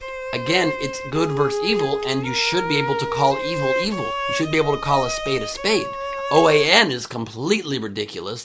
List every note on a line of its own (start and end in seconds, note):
0.01 1.12 C5
1.12 2.23 G#4
2.23 3.30 A#4
3.30 3.86 C5
3.91 4.42 C#5
4.42 5.54 D#5
5.56 6.67 C#5